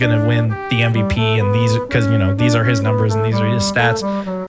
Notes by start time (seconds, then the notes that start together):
0.00 D4
0.49 G4
0.93 G3
1.16 A3
1.39 B3
1.88 C#4
2.37 D4
2.60 C#4
2.83 B3
3.08 A3
3.30 G3
3.76 A3
4.00 G3
4.25 F#3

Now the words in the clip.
gonna win the MVP and these because you know these are his numbers and these are his stats.